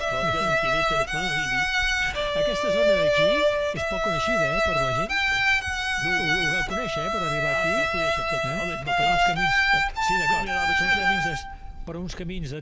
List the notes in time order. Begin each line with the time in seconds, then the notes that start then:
0.00 E5
1.06 F#5
2.14 D5
3.75 E5
5.08 G5
5.61 F#5
6.70 E5
8.86 F5
9.36 G5
9.95 A5
10.46 G5